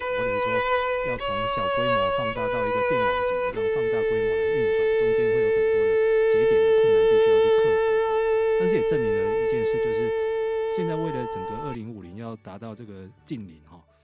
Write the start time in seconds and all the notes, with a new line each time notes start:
0.00 B4
1.19 C#5
2.35 B4
3.55 A4